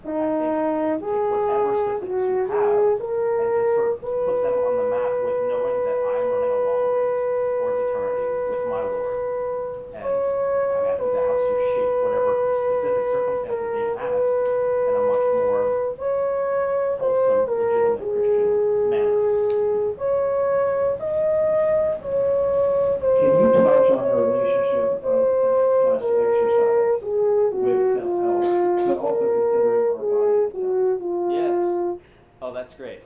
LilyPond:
\new Staff \with { instrumentName = "horn" } { \time 4/4 \tempo 4 = 60 dis'4 gis'4 fis'8 gis'8 ais'4 | b'1~ | b'2 cis''4 b'4~ | b'4. ais'8 b'2 |
cis''4 c''8 ais'8 gis'2 | cis''4 dis''4 cis''4 c''4 | cis''4 c''4 ais'4 gis'8 fis'8 | f'4 ais'4 gis'8 fis'8 f'4 | }